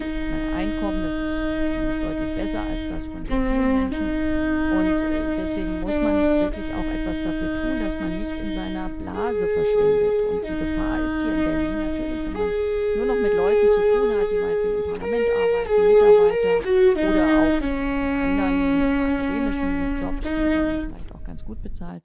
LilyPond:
\new Staff \with { instrumentName = "viola" } { \time 4/4 \tempo 4 = 92 dis'1~ | dis'4 c'4 dis'2~ | dis'4 d'4 dis'2~ | dis'2 gis'2 |
dis'2. gis'4~ | gis'2. ais'4 | gis'4 ais'8 fis'8 dis'4 cis'4~ | cis'2. dis'4 | }